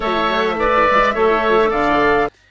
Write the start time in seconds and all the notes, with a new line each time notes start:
0.00 A3 A4 C#5 E5
0.59 B4 D5
0.90 G#3
1.14 A3 A4 C#5
1.70 D3 D5 F5